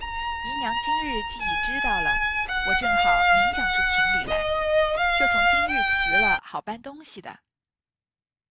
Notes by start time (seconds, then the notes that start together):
0.00 A#5
1.39 G#5
2.48 F#5
2.82 F5
3.53 F#5
4.27 D#5
4.96 F5
5.67 G5